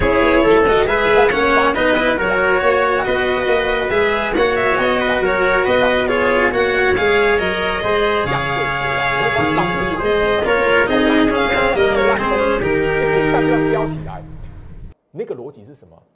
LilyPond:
<<
  \new Staff \with { instrumentName = "violin" } { \time 4/4 \tempo 4 = 138 cis''4. dis''8 e''4 fis''4 | dis''4 cis''2 dis''4~ | dis''4 e''4 fis''8 e''8 dis''4 | cis''4 dis''4 cis''4 fis''4 |
f''4 dis''2 f''4~ | f''2. dis''4 | cis''4 dis''4 f''4 dis''8 cis''8 | c''4 ais'2. | }
  \new Staff \with { instrumentName = "trumpet" } { \time 4/4 gis'4 a'4 b'4 cis''4 | b'4 ais'4 cis''4 b'4~ | b'2 cis''4. b'8 | ais'4 b'4 gis'4 cis''4~ |
cis''2 c''4 cis''4~ | cis''2. c''4 | ais'4 gis'2 ais'4 | gis'4 g'2. | }
  \new Staff \with { instrumentName = "cello" } { \time 4/4 e'4. fis'8 gis'4 cis'4 | dis'8 e'8 fis'2.~ | fis'4 gis'4 fis'2~ | fis'2 f'4 fis'4 |
gis'4 ais'4 gis'2~ | gis'1 | f'4 dis'4 cis'8 c'8 ais4 | c'8 cis'8 dis'2. | }
  \new Staff \with { instrumentName = "tuba" } { \time 4/4 cis'8 b8 a4 gis4 ais4 | b4 fis4 ais4 b4 | ais4 gis4 ais4 b4 | fis4 b2 ais4 |
gis4 fis4 gis4 cis4~ | cis4. dis8 f8 fis8 gis4 | ais4 c'4 cis'4 g4 | gis4 dis2. | }
>>